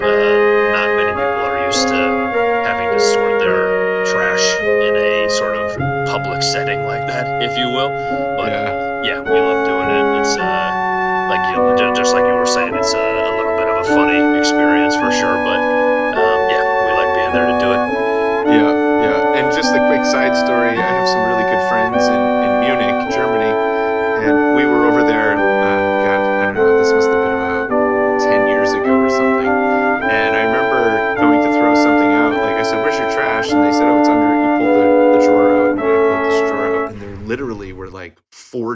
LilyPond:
<<
  \new Staff \with { instrumentName = "trumpet" } { \time 4/4 \tempo 4 = 52 dis''4 f''2 dis''4~ | dis''4 f''2. | fis''4 a''4 d''4 e''4 | fis''4 gis''4 a''4 gis''4 |
fis''4 g''4 a''4 g''4~ | g''4 fis''4 g''4 fis''4 | d''4 e''8 f''8 g''4 f''4 | g''4 f''2 e''4 | }
  \new Staff \with { instrumentName = "horn" } { \time 4/4 c''4 cis''2. | c''4 cis''2.~ | cis''2 b'4 a'4~ | a'4 b'4 cis''4 d''8 a'8~ |
a'4 d''4 cis''4 d''4 | a'2 b'4 a'4 | g'2 a'2~ | a'2 gis'4 a'4 | }
  \new Staff \with { instrumentName = "trombone" } { \time 4/4 gis'2 ais'2 | gis'1 | cis'4 fis'2 e'4 | d'2 fis'4. e'8 |
d'4. e'8 fis'2 | e'4 d'2 c'4 | d'4 c'8 d'8 e'4 d'4 | e'4 d'4 b4 cis'4 | }
  \new Staff \with { instrumentName = "tuba" } { \time 4/4 gis4 cis'8 c'8 ais8 gis8 fis4 | gis4 cis2 cis'4 | a8 gis8 fis4 b4 cis'4 | d'4 b4 a4 b8 cis'8 |
d'8 cis'8 b4 fis4 b4 | cis'4 d'4 g4 a4 | b4 c'4 cis'4 d'4 | cis'4 d'2 a4 | }
>>